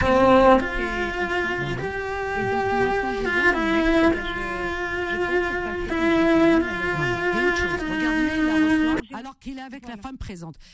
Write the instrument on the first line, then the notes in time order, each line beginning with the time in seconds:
cello
0.01 C4
0.59 F4
1.78 G4
3.25 F4
3.53 E4
4.13 F4
5.89 E4
6.61 F4
7.79 D#4